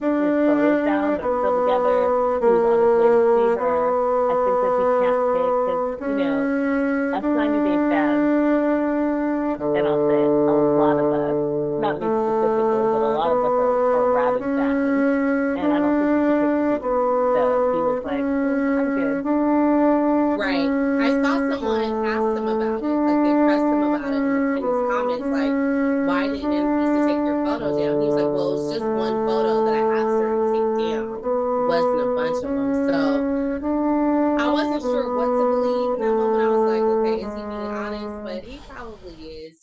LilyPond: \new Staff \with { instrumentName = "bassoon" } { \time 4/4 \tempo 4 = 50 d'4 b4 ais4 b4~ | b4 cis'4 d'2 | d2 a4 b4 | cis'4 d'4 b4 cis'4 |
d'4 cis'4 a4 d'4 | cis'8 b8 cis'4 d'4 d4 | a2 b4 cis'4 | d'4 b4 a4 gis4 | }